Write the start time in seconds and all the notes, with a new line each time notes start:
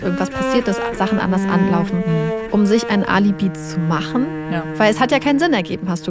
0.02 C#4
0.32 C4
0.62 A#3
0.95 A3
1.24 G3
1.88 A3
2.49 A#3
3.11 D#3